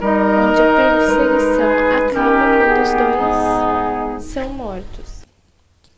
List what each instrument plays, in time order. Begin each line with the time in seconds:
0.00 bassoon G3, clarinet D#4, oboe A#4, flute D#5
0.54 bassoon D#3
1.07 bassoon G#3, flute B4
1.57 oboe G#4
2.10 bassoon D#3, clarinet C#4, oboe G4, flute A#4
2.65 clarinet B3, flute G#4
3.16 bassoon G#2, oboe D#4